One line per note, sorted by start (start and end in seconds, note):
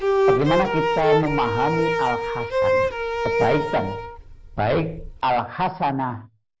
0.00 0.42 G4
0.45 0.64 C5
0.64 1.02 A#4
1.02 1.23 A4
1.25 2.50 A#4
2.50 2.90 C5
2.90 4.16 A#4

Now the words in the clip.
bagaimana kita memahami al-hasanah, kebaikan, baik al-hasanah